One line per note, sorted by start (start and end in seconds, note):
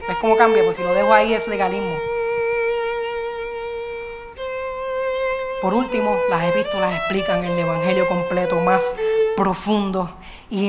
0.00 0.23 A#4
0.23 0.74 A4
0.76 1.26 C5
1.26 4.34 A#4
4.36 5.88 C5
5.88 6.39 B4
6.39 6.64 C5
6.64 6.90 D5
6.90 7.15 E5
7.17 7.42 D5
7.44 8.43 C5
8.43 8.94 B4
8.96 9.47 A4